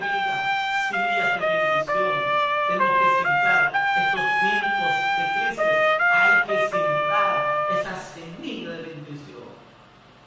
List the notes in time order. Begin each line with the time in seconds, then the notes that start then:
0.00 G5
0.93 F5
1.39 D#5
1.87 D5
2.79 C5
3.24 F5
3.72 G5
4.16 G#5
4.62 G5
5.57 D#5
5.99 F5
6.48 D#5
6.72 D5